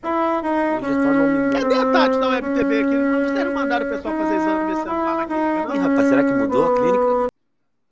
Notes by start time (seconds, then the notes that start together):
0.03 E4
0.42 D#4
0.81 C#4
1.60 C4
2.40 C#4
4.05 D#4
4.86 E4
5.28 D#4
5.68 C#4
6.49 B3